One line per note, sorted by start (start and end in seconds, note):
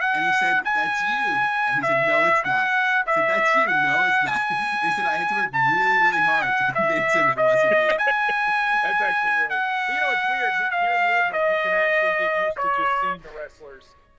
0.00 0.61 F#5
0.64 1.81 G#5
1.81 2.43 E5
2.44 3.05 F#5
3.06 3.67 E5
3.67 4.27 F#5
4.27 5.49 G#5
5.52 6.12 A5
6.12 6.41 G#5
6.41 6.72 F#5
6.74 7.36 E5
7.37 7.98 D#5
7.98 9.50 G#5
9.50 10.70 F#5
10.70 11.32 F5
11.32 12.54 D#5
12.57 13.18 C#5